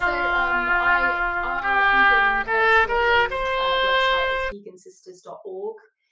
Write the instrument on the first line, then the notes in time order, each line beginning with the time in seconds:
oboe
0.00 F4
1.62 G4
2.46 A4
2.88 A#4
3.30 C5